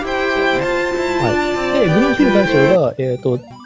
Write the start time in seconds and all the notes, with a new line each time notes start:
0.00 E4 G4 C5
0.06 G5
0.60 F4 A5
0.97 E4
1.25 D4 D5
1.55 C4
1.84 B3 G4 G5
2.18 G3 F4 B4
2.45 A3 E4 C5